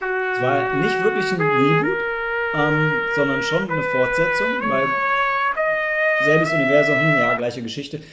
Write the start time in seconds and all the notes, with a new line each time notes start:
0.01 F#4
1.39 G#4
1.83 A#4
3.69 B4
4.61 C#5
5.56 D#5
6.45 E5